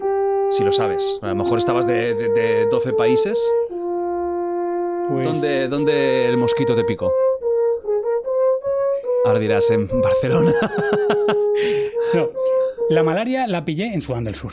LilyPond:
\new Staff \with { instrumentName = "horn" } { \time 4/4 \tempo 4 = 146 g'2. f'4~ | f'4 ais'2 a'4 | ais'4 f'2.~ | f'2 ais'2~ |
ais'4 c''4 ais'4 gis'8 ais'8 | c''4 cis''4 b'4 ais'4 | c''4 ais'4 gis'2~ | gis'4 ais'4 c''4 ais'4 | }